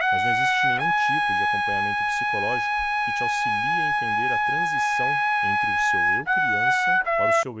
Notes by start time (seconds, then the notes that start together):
0.00 F#5
0.79 G#5
6.25 F#5
7.05 E5